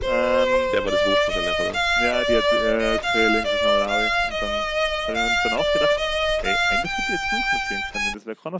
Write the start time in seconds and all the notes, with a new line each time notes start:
0.01 C5
0.87 D5
1.29 D#5
1.73 F5
2.12 D5
2.79 D#5
3.02 F5
3.44 D5
3.87 F5
4.30 D#5
5.14 F5
5.58 D5
5.97 D#5
6.44 F5
6.84 G5
7.94 G#5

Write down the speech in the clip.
Ähm, Der war das Wurscht wahrscheinlich, oder? ja, die hat, äh, okay, links ist nochmal au. Und dann habe ich mir danach gedacht, ey, eigentlich hätte ich jetzt durchmarschieren können, das wäre keiner